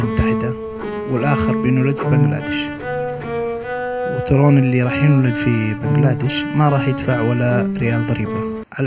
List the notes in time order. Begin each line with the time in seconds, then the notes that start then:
0.00 A3
0.82 G#3
1.18 A3
2.02 D3
2.39 D4
2.81 B3
3.22 A#3
3.62 B3
4.84 C#4
5.23 D4
5.83 D3
6.26 D4
6.64 C#4
7.06 D4
7.48 G3
7.84 D4
8.24 A3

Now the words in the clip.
المتحدة والآخر بينولد في بنغلاديش. وترون اللي راح ينولد في بنغلاديش ما راح يدفع ولا ريال ضريبة على